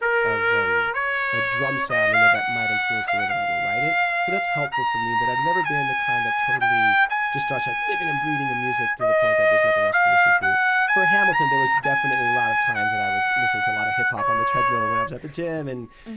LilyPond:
\new Staff \with { instrumentName = "trumpet" } { \time 4/4 \tempo 4 = 127 ais'2 cis''2 | dis''8 f''8 fis''4. f''16 fis''16 f''4~ | f''2 ais''2 | gis''2 g''4 gis''4~ |
gis''2. dis''4~ | dis''4 f''4 fis''4 gis''4 | ais''4 gis''2 fis''4~ | fis''2 cis''2 | }